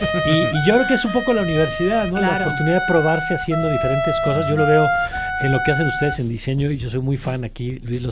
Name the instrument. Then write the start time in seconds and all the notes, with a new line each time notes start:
clarinet
0.00 D#5
0.53 F#5
1.05 D#5
2.13 F#5
3.50 E5
4.55 F5
5.10 F#5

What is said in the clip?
Y, y yo creo que es un poco la universidad, ¿no? La oportunidad de probarse haciendo diferentes cosas. Yo lo veo en lo que hacen ustedes en diseño y yo soy muy fan aquí, Luis lo